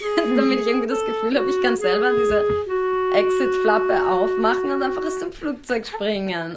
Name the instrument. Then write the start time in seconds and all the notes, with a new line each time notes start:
clarinet
0.00 G#4
0.87 A4
1.34 F#4
1.78 G#4
2.66 F#4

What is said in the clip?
damit ich irgendwie das Gefühl habe, ich kann selber diese Exit-Flappe aufmachen und einfach aus dem Flugzeug springen.